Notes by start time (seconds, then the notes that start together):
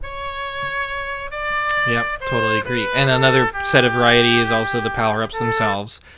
0.02 C#5
1.30 D5
2.20 C5
2.65 B4
3.09 A4
3.53 G4
5.32 A4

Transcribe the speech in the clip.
Yep, totally agree. And another set of variety is also the power ups themselves,